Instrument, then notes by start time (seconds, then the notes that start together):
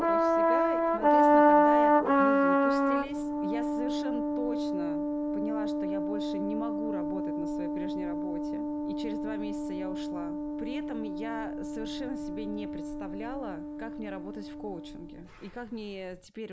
trombone
0.00 E4
1.01 D4
2.06 C#4
3.05 D4